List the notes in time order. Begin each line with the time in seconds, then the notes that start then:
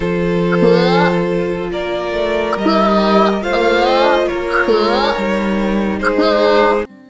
0.00 F3 F4 A4 C5
1.70 A#3 A#4 D5
2.12 A3
2.56 G3 G4 D#5
3.42 A3 F4 C5 F5
3.84 D#5
4.27 A#3 A#4 C#5
4.69 G#3
5.16 G3 D#4
5.99 G#3 G#4 C5